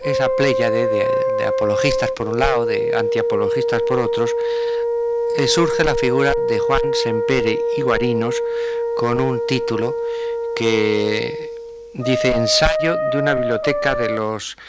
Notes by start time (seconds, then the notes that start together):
0.00 C5
2.19 A#4
12.00 D#5
13.63 D5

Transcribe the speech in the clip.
esa playa de, apologistas por un lado, de antiapologistas por otros, eh, surge la figura de Juan Sempere y Guarinos con un título que dice Ensayo de una biblioteca de los